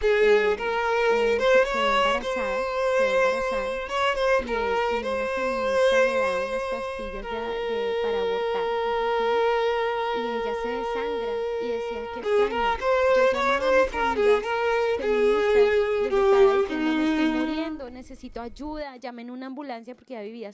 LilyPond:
\new Staff \with { instrumentName = "violin" } { \time 4/4 \tempo 4 = 108 gis'4 ais'4. c''8 cis''4 | c''2. cis''8 c''8 | ais'4 c''2.~ | c''4 ais'2.~ |
ais'1~ | ais'2 gis'8 ais'8 c''4 | cis''8 c''8 ais'8 gis'8 ais'4 gis'4~ | gis'4 g'4 dis'2 | }